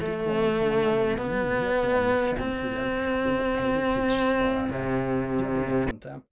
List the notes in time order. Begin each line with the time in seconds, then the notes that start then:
0.00 A3
1.17 B3
2.39 C4
4.70 C3